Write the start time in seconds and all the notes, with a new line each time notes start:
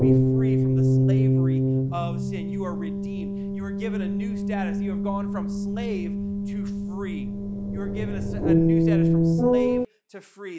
0.00 C3
1.87 G3
8.45 E3
9.38 B3